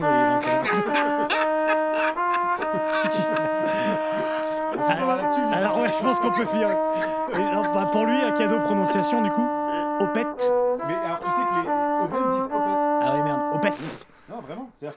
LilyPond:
\new Staff \with { instrumentName = "trombone" } { \time 4/4 \tempo 4 = 139 d'4 dis'8 gis'8 d'4 dis'4~ | dis'4 f'4 dis'2~ | dis'2. d'8 c'8 | d'4 dis'4 f'4 dis'4~ |
dis'4 d'2.~ | d'1 | b4 e'4 f'4 d'4 | c'4 d'2. | }